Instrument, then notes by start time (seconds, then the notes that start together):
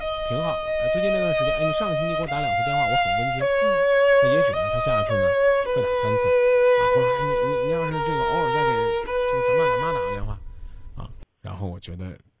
violin
0.00 D#5
2.27 F5
3.40 C#5
4.53 D#5
5.09 C#5
5.65 B4
7.91 A#4
9.06 B4